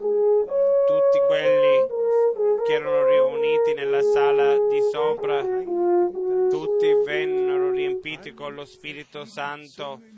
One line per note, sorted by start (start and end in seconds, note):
0.00 0.47 G#4
0.48 1.42 C#5
1.42 1.89 C5
1.89 2.36 A#4
2.36 2.58 G#4
2.58 2.82 A#4
2.84 3.31 C5
3.31 3.78 A#4
3.78 4.94 G#4
4.94 5.18 A#4
5.18 5.41 G#4
5.41 5.64 F#4
5.65 6.13 F4
6.14 6.61 F#4
6.61 7.09 G#4
7.09 8.04 F#4